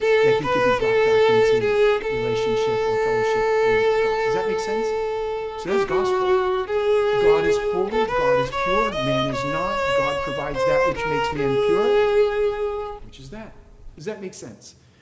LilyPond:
\new Staff \with { instrumentName = "violin" } { \time 4/4 \tempo 4 = 148 a'4 b'4 a'2 | gis'4 a'2.~ | a'1~ | a'2 g'8 fis'4.~ |
fis'8 gis'2. a'8 | b'4 cis''4 dis''4 cis''4~ | cis''2 c''4 ais'4 | gis'1 | }